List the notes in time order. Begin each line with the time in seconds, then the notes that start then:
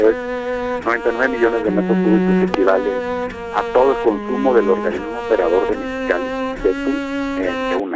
0.00 B3
0.83 A#3
1.67 F#3
2.48 B3
3.31 A#3
4.08 G#3
4.97 A#3
5.73 C4
6.59 C#4
7.46 C4